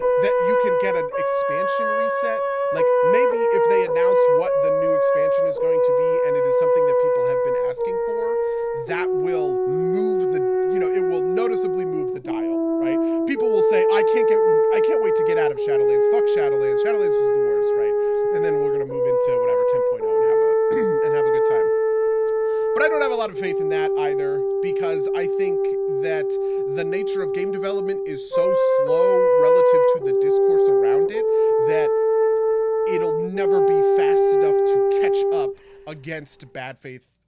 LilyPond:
\new Staff \with { instrumentName = "horn" } { \time 4/4 \tempo 4 = 54 b'4 cis''4. b'8 ais'8 b'8 | cis''4 b'2 ais'4 | fis'2. e'4 | a'2 gis'2~ |
gis'4 b'4 a'2~ | a'4 g'2.~ | g'4. c''8 b'4 g'4 | a'2 g'2 | }